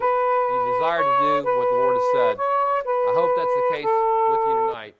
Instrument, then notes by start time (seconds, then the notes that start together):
saxophone
0.00 B4
0.95 C#5
1.43 B4
2.36 C#5
2.84 B4
3.81 A4